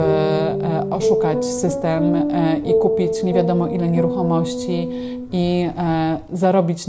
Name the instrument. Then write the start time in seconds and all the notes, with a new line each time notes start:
tuba
0.00 G3
1.00 A3
1.32 B3
1.65 C#4
1.96 D4
2.65 A3
3.30 A#3
3.94 B3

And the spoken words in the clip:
e, oszukać system i kupić nie wiadomo ile nieruchomości i zarobić